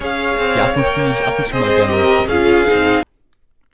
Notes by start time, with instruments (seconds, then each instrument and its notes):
0.00 cello C#4, viola G#4, violin C#5 F5
0.37 cello C4
0.74 cello A#3, viola A#4, violin G5
1.50 cello C4, viola G#4, violin C5 D#5
1.87 viola G4, violin A#4
2.26 cello C#4, viola F4, violin G#4 F5
2.66 cello C4, viola D#4